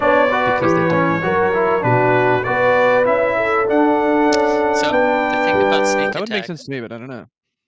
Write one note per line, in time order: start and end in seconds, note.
0.00 0.60 B3
0.00 0.27 D4
0.00 0.30 C#5
0.00 0.61 D5
0.30 0.62 F#4
0.30 1.22 B4
0.60 1.22 E3
0.60 0.90 G4
0.60 1.83 C#5
0.90 1.21 C#4
1.22 1.83 F#3
1.22 1.53 F#4
1.22 1.84 A#4
1.53 1.80 E4
1.80 2.45 B2
1.80 2.42 D4
1.80 2.44 F#4
1.80 2.43 B4
2.43 3.07 B3
2.43 3.05 F#4
2.43 3.36 B4
2.43 3.04 D5
3.05 3.68 C#4
3.05 3.66 E4
3.05 3.67 E5
3.36 4.89 A4
3.66 6.11 D4
3.66 4.28 D4
3.66 4.92 F#5
4.28 4.90 C#4
4.91 5.52 B3
4.91 6.13 B4
4.91 6.13 G5
5.53 6.13 G3